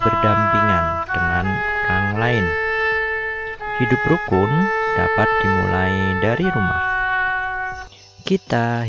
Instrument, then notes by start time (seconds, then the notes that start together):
oboe
0.00 E4
1.07 F#4
1.43 G#4
2.14 A4
3.59 G#4
4.31 A4
6.41 F#4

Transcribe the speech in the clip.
berdampingan dengan orang lain. Hidup rukun dapat dimulai dari rumah. Kita